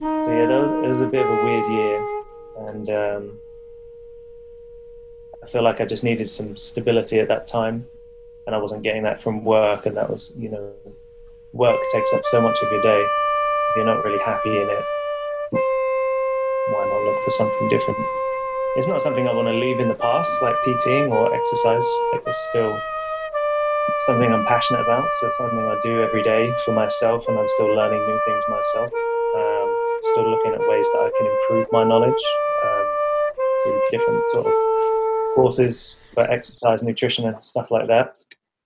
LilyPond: \new Staff \with { instrumentName = "saxophone" } { \time 4/4 \tempo 4 = 54 dis'4 gis'4 ais'2~ | ais'1~ | ais'2~ ais'8 c''8 d''4~ | d''2 c''2~ |
c''2 d''4 ais'4 | dis''4 d''2.~ | d''8 c''8 d''4 ais'4 a'8 ais'8 | c''8 a'8 d''4 c''8 ais'8 a'4 | }